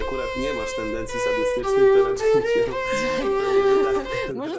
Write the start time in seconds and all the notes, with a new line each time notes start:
0.00 C5
1.08 B4
1.62 G4
2.19 A4
2.43 A#4
2.71 C5
3.21 G4
4.04 C5